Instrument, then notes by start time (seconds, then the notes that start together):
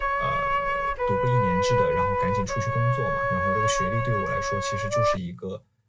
flute
0.00 C#5
0.97 B4
2.47 C#5
4.90 D5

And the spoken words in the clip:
呃读个一年制的，然后赶紧出去工作嘛。然后这个学历对我来说，其实就是一个